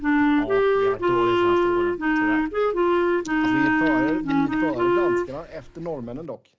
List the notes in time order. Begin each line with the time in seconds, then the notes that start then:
0.00 D4
0.46 G4
0.99 F4
1.97 D#4
2.51 G#4
2.73 F4
3.24 D#4
4.23 C#4
4.46 D#4
4.75 F4